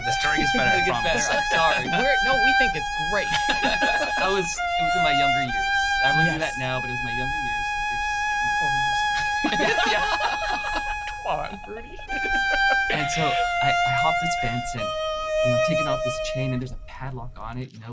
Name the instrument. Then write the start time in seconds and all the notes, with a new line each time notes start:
violin
0.00 G5
0.93 G#5
1.86 G5
2.73 G#5
4.57 F5
5.47 G5
6.39 G#5
12.07 G5
12.97 F5
14.77 D#5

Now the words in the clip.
The story gets better. I It gets promise. better. I'm sorry. We're, no, we think it's great. I was it was in my younger years. I wouldn't do that now, but it was my younger years. There's Yeah, you know. four years ago. Come on, Rudy. And so I, I hopped this fence and you know, I'm taking off this chain and there's a padlock on it, you know,